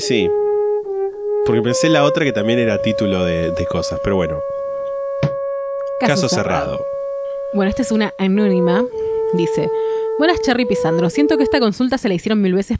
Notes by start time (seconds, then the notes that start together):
0.00 G#4
0.84 G4
1.12 G#4
1.66 C5
2.22 C#5
8.34 B4
8.90 A4
10.57 B4
11.12 A4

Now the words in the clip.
sí. Porque pensé la otra que también era título de, de cosas, pero bueno. Caso, cerrado. Bueno, esta es una anónima. Dice: Buenas, Cherry Pisandro. Siento que esta consulta se la hicieron mil veces,